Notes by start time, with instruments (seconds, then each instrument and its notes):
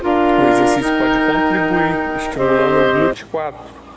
0.00 bassoon D4, clarinet F4, oboe A#4, flute F5
0.78 clarinet D#4, bassoon D#4, flute G5
2.34 bassoon C4, clarinet G4, oboe C5, flute D#5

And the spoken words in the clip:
o exercício pode contribuir estimulando o GLUT4,